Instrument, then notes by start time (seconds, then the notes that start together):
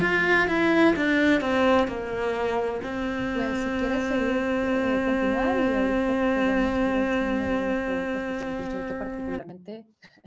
cello
0.00 F4
0.47 E4
0.95 D4
1.40 C4
1.87 A#3
2.83 C4